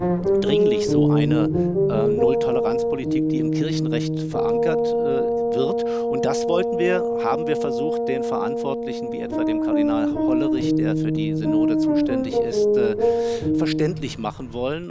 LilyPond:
\new Staff \with { instrumentName = "tuba" } { \time 4/4 \tempo 4 = 139 f8 g8 gis4 d4 dis8 f8 | g8 gis8 ais2 dis4~ | dis2 ais2~ | ais1~ |
ais1~ | ais4. dis'4 d'4 dis'8~ | dis'8 dis2 dis'4 d'8 | c'8 ais8 gis4 ais4 dis4 | }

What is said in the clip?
dringlich so eine äh, Null-Toleranz-Politik, die im Kirchenrecht verankert äh, wird. Und das wollten wir, haben wir versucht, den Verantwortlichen, wie etwa dem Kardinal Hollerich, der für die Synode zuständig ist, äh, verständlich machen wollen.